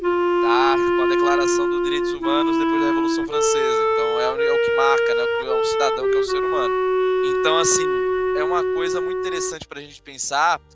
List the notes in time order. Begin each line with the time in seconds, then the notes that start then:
0.00 F4
2.19 E4
3.28 A4
4.35 A#4
5.45 A4
6.00 G4
6.26 F#4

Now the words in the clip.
tá? Com a Declaração dos Direitos Humanos depois da Revolução Francesa. Então é o, é o que marca, né? O que é um cidadão que é o ser humano. Então assim é uma coisa muito interessante para a gente pensar